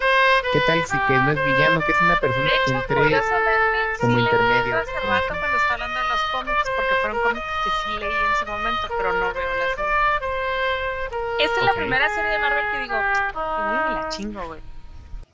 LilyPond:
\new Staff \with { instrumentName = "oboe" } { \time 4/4 \tempo 4 = 135 c''4 b'4 g'4 c''4 | d''4 c''4. ais'8 a'4~ | a'4 ais'2 c''4 | d''4 dis''4. d''8 c''4 |
ais'8 dis''4. d''4 dis''4 | ais'4 c''4 d''4 c''4~ | c''4 ais'2 gis'4~ | gis'4 g'4 dis'2 | }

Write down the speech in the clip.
¿Qué tal si que no es villano, que es una persona De que hecho, entre... curiosamente, como sí intermedio, le hace rato cuando está hablando de los cómics, porque fueron cómics que sí leí en su momento, pero no veo la serie. Esta es la primera serie de Marvel que digo, igual y me la chingo, güey.